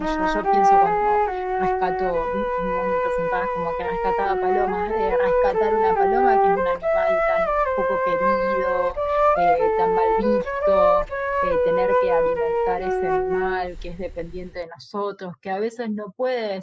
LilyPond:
\new Staff \with { instrumentName = "flute" } { \time 4/4 \tempo 4 = 141 dis'4 g'4 gis'4 fis'4~ | fis'4 b'2.~ | b'4 ais'4 fis'4 gis'8 a'8 | b'4 a'4 g'4. c''8 |
e''4. d''8 c''2~ | c''4 d''4 f''8 a'4. | b'8 cis''8 d''4 cis''4 b'4~ | b'4 ais'4 fis'2 | }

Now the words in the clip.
Yo, yo pienso cuando rescato, vos me presentabas como que rescataba palomas, eh, rescatar una paloma que es un animal tan poco querido, eh, tan mal visto, tener que alimentar ese animal que es dependiente de nosotros, que a veces no puede